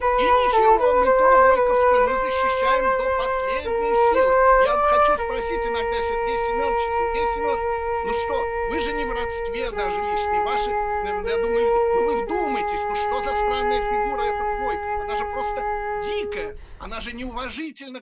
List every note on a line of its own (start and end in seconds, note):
0.00 0.52 B4
0.52 0.78 A4
0.79 1.04 B4
1.04 1.55 C5
1.55 2.06 B4
2.06 3.62 C5
3.64 4.14 A#4
4.14 4.65 C5
4.65 5.17 D5
5.17 9.70 A#4
9.71 11.24 G#4
11.24 12.26 A#4
12.26 16.53 G#4